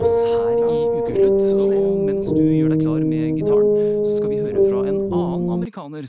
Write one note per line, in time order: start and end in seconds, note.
0.00 1.12 A#3
1.13 2.26 G3
2.27 3.40 D#3
3.40 4.53 G#3
4.53 5.09 G3
5.09 5.66 F3